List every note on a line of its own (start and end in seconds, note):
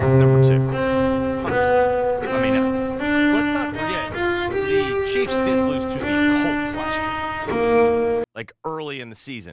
0.00 0.72 C3
0.72 1.47 C4
1.48 2.23 B3
2.26 2.99 C4
2.99 3.74 D4
3.74 4.12 D#4
4.14 4.51 F4
4.51 5.26 G4
5.26 6.01 C4
6.02 6.73 D4
6.73 7.48 D#4
7.50 8.24 A#3